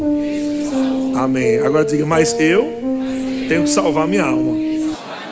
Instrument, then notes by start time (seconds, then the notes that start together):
tuba
0.00 D4
0.70 C4
1.40 A3
2.12 A#3
2.81 C4
3.52 D4
4.21 D#4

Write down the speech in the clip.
Cristo me salvou. Amém. Agora diga, mas eu, mas eu tenho que salvar minha alma.